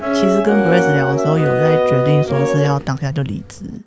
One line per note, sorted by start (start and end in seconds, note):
0.00 0.46 C#4
0.00 1.39 C#4
0.00 0.45 G#4
0.00 0.46 E5
0.45 1.37 A#3
0.45 2.74 F#4
0.45 1.15 F#5
1.15 1.35 E5
1.35 2.27 B3
1.35 2.30 B3
1.35 2.27 D#5
2.27 2.73 A#3
2.27 2.77 C#4
2.27 2.75 C#5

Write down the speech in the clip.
其实跟 Grace 聊的时候，有在决定说是要当下就离职。